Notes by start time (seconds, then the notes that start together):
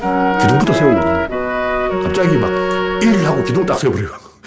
0.00 F#3 C#4 A#4 F#5
0.32 D#4
0.62 C#3 E4 G#4 E5
0.95 A#4
1.27 B2 F#4 B4 D#5
1.89 F#3 A#4 C#5